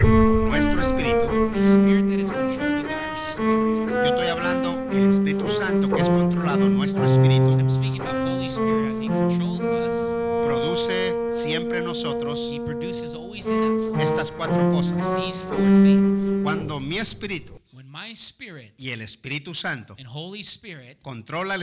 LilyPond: \new Staff \with { instrumentName = "double bass" } { \time 4/4 \tempo 4 = 116 a4 d'8 c'8 ais8 a8 g4~ | g8 c'8 d'8 dis'4 a4 b8~ | b8 c'4 g4 gis8 g8 f8~ | f8 g4 c2 c'8~ |
c'8 a4 f4 ais4.~ | ais1~ | ais2 a4 dis4 | f4 fis4 g2 | }